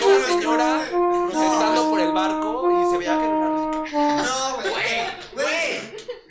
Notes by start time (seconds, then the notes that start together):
0.00 G4
0.24 F4
0.42 D#4
0.88 F4
1.30 D#4
2.58 F4
3.02 D#4
3.89 D4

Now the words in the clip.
¿Cómo no una que señora no viste? protestando No. por el barco y se veía que era una rica. No, güey. Güey.